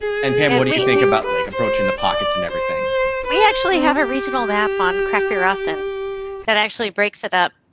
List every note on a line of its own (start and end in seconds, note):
0.00 0.75 G#4
0.75 1.23 G4
1.23 1.48 B4
1.52 1.97 C5
1.97 2.47 D5
2.49 3.23 C5
3.23 3.48 B4
3.48 3.72 C5
3.72 3.95 C4
3.95 6.43 G4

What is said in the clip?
And Pam, and what do we, you think we, about like approaching the pockets and everything? We actually have a regional map on Craft Beer Austin that actually breaks it up